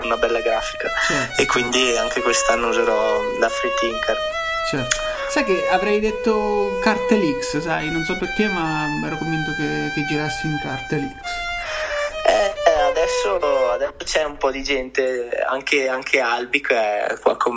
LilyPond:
\new Staff \with { instrumentName = "violin" } { \time 4/4 \tempo 4 = 139 dis''2 e''4 fis''4 | dis''4 cis''4 b'2 | cis''4 dis''4 e''4 dis''4 | cis''2 b'2~ |
b'2 fis''4 g''4 | a''4 g''2.~ | g''2 f''4 dis''8 d''8 | dis''4 d''8 c''8 b'4 c''4 | }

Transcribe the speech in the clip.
una bella grafica certo. e quindi anche quest'anno userò la Free Tinker. Certo. Sai che avrei detto Cartel X, sai, non so perché, ma ero convinto che, che girassi in Cartel X. Eh, adesso, adesso, c'è un po' di gente, anche, anche Albi che è qua con